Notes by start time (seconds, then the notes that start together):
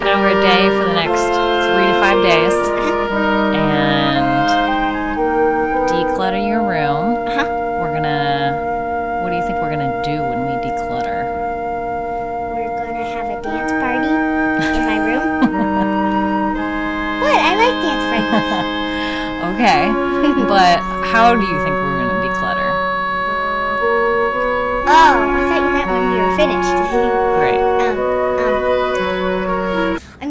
0.00 G3 G4 A#4 D5
1.02 A3 F4 C5 F5
2.05 A#3 D5
2.57 G#3 A#4
3.08 G3 D#4 D#5
4.14 G#3 C5 F5
4.66 G5
4.92 G#5
5.16 A#3 A#4 G5
5.70 B3
6.20 A#3 D4 F5
13.42 D#4 G5
15.51 G3 A#5
16.53 G#3 C5 G#5
19.66 C#4 F4 C#5
20.68 F#3 F#4 A#5
23.26 G#3
23.79 A#3
24.31 B3
24.81 C#4 F4 G#5
25.84 F#3 F#4 A#5
26.36 F4 G#5
26.88 A#3 F#4 F#5
27.94 B3 D#5
28.46 B4
28.93 F#3 C#5
29.47 A#4
29.72 E4